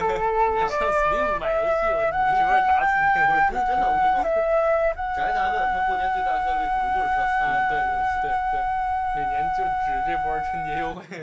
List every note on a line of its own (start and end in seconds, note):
0.00 0.69 A4
0.69 1.39 D5
1.41 2.11 E5
2.11 2.80 F#5
2.80 3.50 G5
3.52 4.23 F#5
4.23 4.93 E5
4.95 10.94 F#5